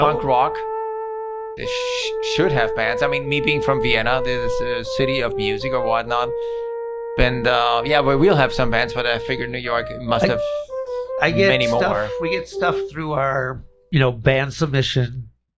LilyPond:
\new Staff \with { instrumentName = "horn" } { \time 4/4 \tempo 4 = 149 a'1 | b'4 a'2 b'4 | a'2 b'2 | c''4 g'4 c''4 ais'4~ |
ais'1~ | ais'1 | dis''4 d''4. c''8 b'8 c''8 | d''4. c''8 b'4 g'4 | }